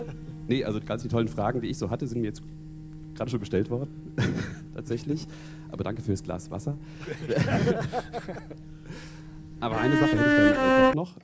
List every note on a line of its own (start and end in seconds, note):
0.00 9.73 D#3
9.77 10.16 D#4
10.16 10.55 D4
10.55 10.93 C4